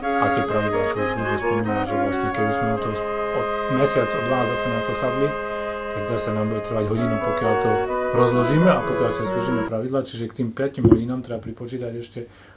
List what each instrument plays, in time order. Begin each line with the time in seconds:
0.00 bassoon C#4, clarinet G#4, oboe C#5, flute F5
0.47 bassoon G#3, oboe C5, flute D#5
0.72 bassoon A#3, oboe C#5
0.95 bassoon C4, oboe D#5, flute G#5
1.16 bassoon G#3, clarinet F#4, oboe C5
1.38 bassoon A#3, clarinet F4, oboe C#5
1.61 bassoon C4, clarinet D#4, oboe D#5, flute F#5
1.85 bassoon C#4, clarinet F4, oboe C#5, flute F5
2.08 clarinet F#4, flute F#5
2.33 bassoon C#3, clarinet G#4, flute F5
2.75 bassoon G#3, oboe C5, flute D#5
6.95 bassoon C#4, oboe C#5, flute E5
7.18 bassoon B3
7.40 bassoon A#3, clarinet F#4, flute F#5
7.85 bassoon B3, oboe B4, flute D#5
8.12 bassoon A#3
8.32 bassoon G#3, clarinet E4, flute E5
8.56 bassoon F#3, clarinet F#4, flute D#5
8.77 bassoon E3, clarinet G#4, flute C#5
9.22 bassoon F#3, clarinet F#4, oboe A#4
9.47 clarinet E4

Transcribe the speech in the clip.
a tie pravidlá, čo už Ľubo spomínal, že vlastne keby sme o to od mesiac, od dva zase na to sadli, tak zase nám bude trvať hodinu, pokiaľ to rozložíme a pokiaľ si osviežíme pravidla, čiže k tým 5 hodinám treba pripočítať ešte